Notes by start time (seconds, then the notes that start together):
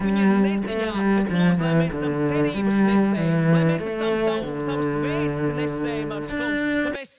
0.00 G3
0.66 A3
0.94 G3
1.29 F3
1.58 E3
1.91 D3
2.53 G3
3.16 E3
3.79 A3
4.42 D3
6.29 D4